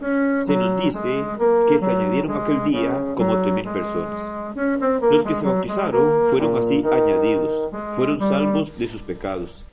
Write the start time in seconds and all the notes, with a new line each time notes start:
0.00 C#4
0.47 F#3
0.93 G#3
1.38 A#3
1.80 F#3
2.27 G#3
2.71 C#3
3.18 F#3
3.64 G#3
4.55 C#4
4.80 C4
5.00 A#3
5.24 G#3
5.43 F#3
5.67 G#3
5.91 A#3
6.38 A#2
6.82 D#3
7.71 G#3
8.19 G3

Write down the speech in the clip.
se nos dice que se añadieron aquel día como tres mil personas. Los que se bautizaron fueron así añadidos, fueron salvos de sus pecados.